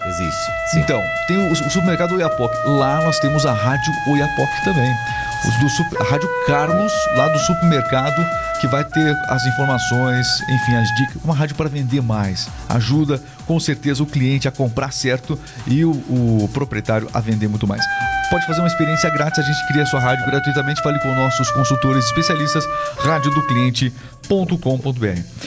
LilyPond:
\new Staff \with { instrumentName = "trumpet" } { \time 4/4 \tempo 4 = 81 e''2. dis''4~ | dis''4 gis''2. | b'4 dis''4 e''2 | fis''2 gis''4 fis''4~ |
fis''1~ | fis''1 | g''4 e''4 fis''2 | e''4 d''2 cis''4 | }